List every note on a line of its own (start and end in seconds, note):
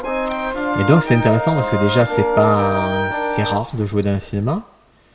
0.00 0.53 C4
0.00 0.54 D#4
0.00 0.76 C5
0.00 0.29 G#5
0.29 0.54 G5
0.53 1.02 D4
0.53 1.05 F4
0.53 1.05 F5
0.83 1.54 A#4
1.02 1.53 D#4
1.02 2.06 D#4
1.02 1.31 G5
1.31 2.58 F5
1.54 2.08 G#3
1.54 2.05 C5
2.06 2.57 A#3
2.06 2.57 D4
2.06 3.61 A#4
2.57 3.58 D#3
2.57 3.09 D#4
2.57 3.59 G5
3.11 3.62 D4